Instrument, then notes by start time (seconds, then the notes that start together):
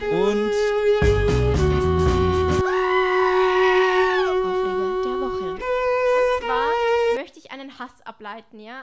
violin
0.00 G#4
1.57 F#4
5.60 B4
6.41 A#4